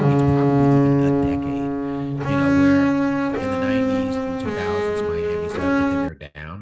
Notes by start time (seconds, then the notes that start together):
0.00 C#3
2.23 C#4
3.36 C4
4.45 G#3
5.57 C#4